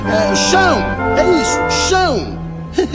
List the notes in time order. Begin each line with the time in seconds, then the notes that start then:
0.00 G3 D4 B4 G5
0.92 A3 C4 A4
0.98 F5
1.43 B3 D4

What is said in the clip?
É, chão! É isso, chão!